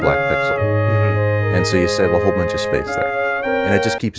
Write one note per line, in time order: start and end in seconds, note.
0.00 0.57 C#3
0.00 3.43 G#4
0.00 1.15 C#5
0.00 0.57 F5
0.57 1.70 G#2
0.57 2.86 D#5
1.15 1.42 C5
1.42 1.70 A#4
1.70 2.85 G#3
1.70 2.84 C5
2.86 3.43 C#4
2.86 3.98 C#5
2.86 3.42 F5
3.42 3.70 C4
3.42 3.98 A#4
3.42 3.98 G5
3.70 3.98 A#3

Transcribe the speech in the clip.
black pixel." Mm-hmm. And so you save a whole bunch of space there. And it just keeps